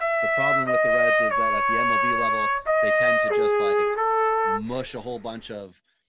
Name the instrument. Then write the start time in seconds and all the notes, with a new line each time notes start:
trumpet
0.00 E5
0.66 D#5
1.30 C#5
2.66 D#5
3.30 G#4
3.96 A4